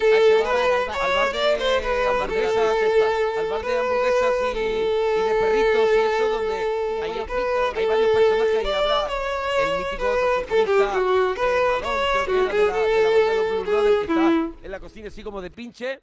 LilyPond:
\new Staff \with { instrumentName = "violin" } { \time 4/4 \tempo 4 = 132 a'4 b'4 cis''4 d''8 c''8 | b'4 a'2. | b'2 a'2~ | a'1 |
b'4 a'2 d''4 | cis''2 b'4 a'8 g'8 | fis'4 b'4 cis''4 fis'8 gis'8 | a'2 gis'4 e'4 | }